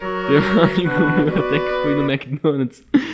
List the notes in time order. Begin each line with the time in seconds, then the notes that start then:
0.00 F#3 F#4 A#4 C#5
0.83 B2 D4 F#4 B4
1.26 F#4 B4 D5
1.67 B3